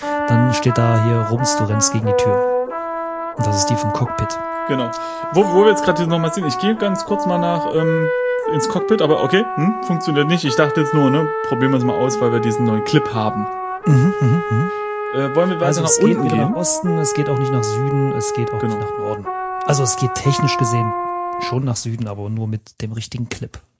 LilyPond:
\new Staff \with { instrumentName = "trombone" } { \time 4/4 \tempo 4 = 89 d'4 e'4 d'8 cis'8 b4 | e'4 d'4 e'2 | d'4 e'8 fis'8 e'8 d'4 b'8~ | b'8 a'8 g'8 fis'2 a'8~ |
a'4. gis'2 fis'8~ | fis'8 gis'2. ais'8 | fis'8 dis'8 gis'2.~ | gis'8 fis'4. f'2 | }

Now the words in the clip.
dann steht da hier Rums, du rennst gegen die Tür. Und das ist die vom Cockpit. Genau. Wo, wo wir jetzt gerade noch mal sind, ich gehe ganz kurz mal nach ähm, ins Cockpit, aber okay, hm, funktioniert nicht. Ich dachte jetzt nur, ne, probieren wir es mal aus, weil wir diesen neuen Clip haben. Mhm, mhm, mhm. Äh, wollen wir weiter Also nach es geht unten weder gehen? nach Osten, es geht auch nicht nach Süden, es geht auch Genau. nicht nach Norden. Also es geht technisch gesehen schon nach Süden, aber nur mit dem richtigen Clip.